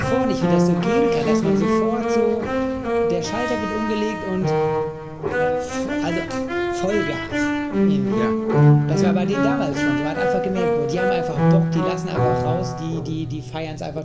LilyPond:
\new Staff \with { instrumentName = "double bass" } { \time 4/4 \tempo 4 = 148 c'4 f4 ais4 a8 g8 | a4 ais4 c'4 ais4 | dis'2. dis4~ | dis4 b4 c'8 d'8 e'8 c'8 |
f'4 e'4 d'4 g4 | a4 d4 g4 cis'4 | d'4 b4 ais4 b4 | e4 fis4 b,2 | }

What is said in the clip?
vor nicht, wie das so gehen kann, dass man sofort so, der Schalter wird umgelegt und äh, also Vollgas irgendwie. Ja. Das Ja. war bei denen damals schon so. Man hat einfach gemerkt, boah, die haben einfach Bock, die lassen einfach raus, die, die, die feiern es einfach